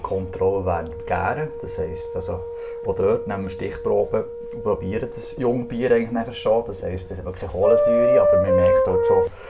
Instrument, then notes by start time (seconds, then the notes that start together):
horn
0.00 A#4
7.61 D5
8.46 C5
8.89 A#4